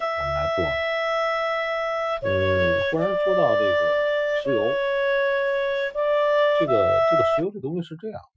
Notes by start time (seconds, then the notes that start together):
0.00 E5
2.21 C#5
2.98 D5
4.44 C#5
5.94 D5
6.66 E5